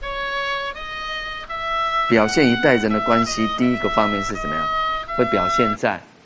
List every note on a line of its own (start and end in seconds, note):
0.02 0.74 C#5
0.74 1.46 D#5
1.49 2.15 E5
2.15 2.87 F#5
2.89 3.25 E5
3.25 3.60 D#5
3.60 4.33 E5
4.33 5.06 D#5
5.07 5.76 E5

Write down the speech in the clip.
表现一代人的关系，第一个方面是怎么样？会表现在